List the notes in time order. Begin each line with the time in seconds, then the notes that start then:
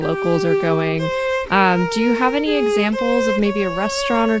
0.01 G4
0.98 C5
1.48 A#4
2.45 G#4
2.92 C5
3.43 C#5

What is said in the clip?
locals are going um do you have any examples of maybe a restaurant or